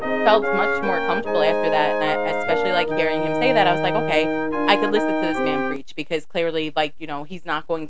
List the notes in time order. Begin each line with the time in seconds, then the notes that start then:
0.00 C4 D#4 G#4 D#5
0.40 C#4 F5
0.82 A#3 A#4 G5
1.23 G#3 D#4 C5 G#5
2.05 F5
2.47 A#3 D4 A#4
2.86 D#3 D#4 G5
4.13 D#4
4.51 D4 F4 G#5
4.92 D#4 G5
5.33 C4 G4 C5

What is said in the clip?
felt much more comfortable after that, and I, especially like hearing him say that, I was like, okay, I could listen to this man preach because clearly, like you know, he's not going